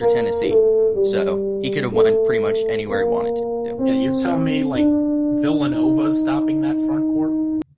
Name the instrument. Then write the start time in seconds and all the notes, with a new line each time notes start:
tuba
0.00 A#3
0.48 A3
0.94 G3
1.92 A3
2.89 A#3
3.78 C4
4.75 D4
5.70 D#4